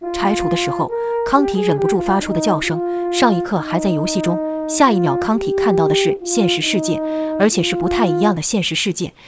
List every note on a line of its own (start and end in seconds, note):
0.01 0.88 F4
0.88 1.33 A#4
1.34 1.55 G4
1.55 1.77 G#4
1.77 1.96 G4
1.96 2.18 F4
2.19 2.62 D#4
2.62 3.50 F4
3.55 4.85 D#4
4.85 5.29 F4
5.30 6.19 G4
6.20 6.60 F4
6.60 7.49 D#4
7.52 8.37 F4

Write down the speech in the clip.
拆除的时候，康体忍不住发出的叫声。上一刻还在游戏中，下一秒康体看到的是现实世界，而且是不太一样的现实世界。